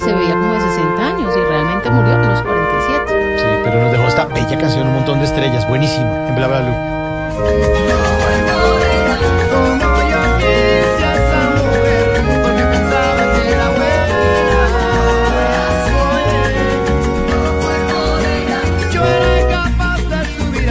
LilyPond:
<<
  \new Staff \with { instrumentName = "trumpet" } { \time 4/4 \tempo 4 = 98 c''2 d''4 ais'4 | d''4 dis''4 f''4 g''4~ | g''1 | dis''4 gis''4 f''4 fis''4 |
f''4 dis''4 f''4 fis''4 | gis''8 fis''8 f''4 fis''4 gis''4 | ais''4 gis''2 fis''4~ | fis''2. dis''4 | }
  \new Staff \with { instrumentName = "horn" } { \time 4/4 a'2 ais'4 f'4 | ais'1~ | ais'1 | c''2. ais'4 |
gis'8 ais'8 c''4 cis''2 | dis''4 cis''2 b'4 | ais'4 dis''4 cis''8 gis'8 ais'4~ | ais'2. fis'4 | }
  \new Staff \with { instrumentName = "trombone" } { \time 4/4 f'2. d'4 | f'4 dis'4. d'8 dis'4~ | dis'1~ | dis'2 f'8 dis'8 cis'8 dis'8 |
f'8 fis'8 gis'2 ais'4 | gis'2 cis'8 dis'8 f'4 | fis'2 f'4 cis'4~ | cis'2. b4 | }
  \new Staff \with { instrumentName = "tuba" } { \time 4/4 f2 ais4 ais,4 | gis4 g4 ais4 dis4~ | dis1 | gis2 a4 ais8 c'8 |
cis'4 gis4 cis'8 c'8 ais4 | c'4 cis'8 b8 ais4 gis4 | fis4 b4 cis'4 fis4~ | fis2. b,4 | }
>>